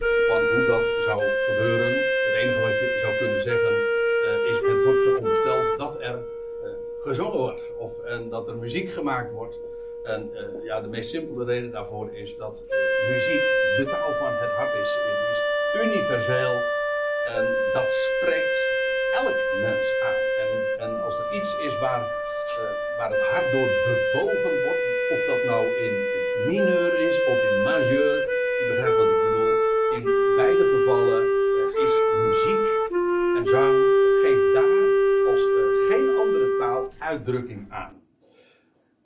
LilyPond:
\new Staff \with { instrumentName = "clarinet" } { \time 4/4 \tempo 4 = 52 ais'4 c''2 ais'4 | g'8 a'8 ais'2.~ | ais'2. c''4 | d''2. c''4~ |
c''2 d''2 | c''4 b'2 c''4~ | c''8 b'8 a'4 g'4. a'8~ | a'8 f'8 g'2. | }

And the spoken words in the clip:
van hoe dat zou gebeuren. Het enige wat je zou kunnen zeggen uh, is het wordt verondersteld dat er uh, gezongen wordt of en dat er muziek gemaakt wordt. En uh, ja, de meest simpele reden daarvoor is dat muziek de taal van het hart is. Het is universeel en dat spreekt elk mens aan. En, en als er iets is waar, waar het hart door bewogen wordt, of dat nou in mineur is of in majeur, u begrijpt wat ik bedoel. In beide gevallen uh, is muziek en zang, geeft daar als uh, geen andere taal uitdrukking aan.